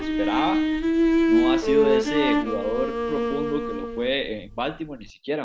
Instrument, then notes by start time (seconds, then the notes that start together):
viola
0.00 D#4
0.81 E4
1.62 A3
2.05 D4
2.45 A#3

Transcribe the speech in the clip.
esperaba. No ha sido ese jugador profundo que lo fue en Baltimore ni siquiera,